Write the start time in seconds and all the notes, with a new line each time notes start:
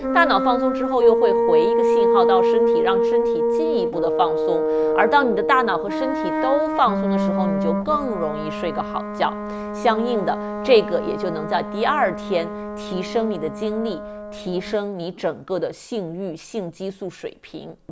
0.00 C4
0.97 A#3
3.91 D#3
5.86 D#4
6.85 G3
7.87 G#3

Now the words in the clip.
大脑放松之后，又会回一个信号到身体，让身体进一步的放松。而当你的大脑和身体都放松的时候，你就更容易睡个好觉。相应的，这个也就能在第二天提升你的精力，提升你整个的性欲、性激素水平。